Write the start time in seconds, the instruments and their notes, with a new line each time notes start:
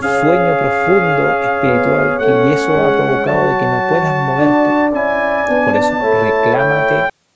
0.00 tuba C#4, trombone G#4, horn C#5, trumpet F5
1.65 tuba B3
2.19 tuba A3, trombone C#4, trumpet F#5
2.75 tuba G#3
3.26 tuba F#3, trombone F#4, trumpet A5
4.37 tuba D4, horn D5
4.92 tuba C#4, trombone E4, trumpet G#5
5.46 tuba B3, trombone D4
5.74 trumpet A5
6.00 tuba A3, trombone E4, horn C#5
6.57 trumpet G5